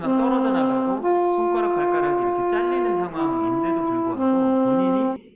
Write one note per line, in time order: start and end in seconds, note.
0.00 0.99 C4
0.99 3.06 F4
3.12 4.15 E4
4.15 5.16 C4